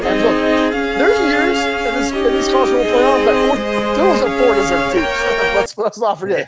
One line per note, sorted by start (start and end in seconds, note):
0.00 0.72 C4
0.00 0.72 D#4
0.00 2.12 G#4
0.00 0.71 D#5
0.71 2.13 C#4
0.71 2.84 C#4
0.71 2.11 F5
2.11 3.56 D#4
2.11 2.82 G4
2.11 4.23 D#5
2.82 3.54 C4
2.82 3.52 G#4
3.54 4.22 G#3
3.54 4.95 G#4
3.54 4.25 C5
4.22 4.92 C#4
4.22 5.66 C#5
4.22 4.94 F5
4.94 5.66 A#3
4.94 5.65 A#4
4.94 5.65 G5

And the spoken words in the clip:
And look, there's years in this in this college football playoff that four there wasn't four deserving teams. let's let's not forget.